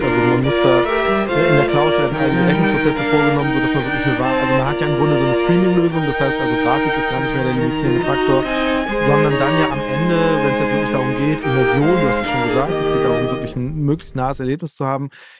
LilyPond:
<<
  \new Staff \with { instrumentName = "violin" } { \time 4/4 \tempo 4 = 142 ais'4 d''4 e''4 f''4 | d''4 g''2 f''4 | g''2 a''4 ais''4~ | ais''2 g''2~ |
g''2 ais''2 | gis''2 ais''4 gis''4~ | gis''2. g''4 | f''2 dis''2 | }
  \new Staff \with { instrumentName = "violin" } { \time 4/4 f'4 ais'2 c''4 | ais'1~ | ais'2 c''4 d''4~ | d''2 ais'2~ |
ais'2. dis''4~ | dis''4 c''4 cis''4 c''4~ | c''2. g'4 | c''4 ais'8 gis'8 g'2 | }
  \new Staff \with { instrumentName = "viola" } { \time 4/4 d'4 f'4 g'4 f'4~ | f'4 dis'2 d'4 | dis'2. f'4~ | f'2 dis'2~ |
dis'2~ dis'8 f'8 fis'4 | dis'4 gis'4. g'8 dis'4~ | dis'1~ | dis'4 d'4 ais2 | }
  \new Staff \with { instrumentName = "cello" } { \time 4/4 ais,4 ais4 a8 g8 a4 | ais4 dis8 f8 g8 dis8 ais4 | dis'4 d'4 c'4 ais4~ | ais2 dis'2~ |
dis'4 dis2 dis'4 | c'4 gis4 dis'4 gis4~ | gis2. ais4 | gis4 ais4 dis2 | }
>>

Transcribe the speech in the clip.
Also man muss da äh, in der Cloud werden all diese Rechenprozesse vorgenommen, so dass man wirklich eine, also man hat ja im Grunde so eine Streaming-Lösung. Das heißt also Grafik ist gar nicht mehr der limitierende Faktor, sondern dann ja am Ende, wenn es jetzt wirklich darum geht, Immersion, du hast es schon gesagt, es geht darum, wirklich ein möglichst nahes Erlebnis zu haben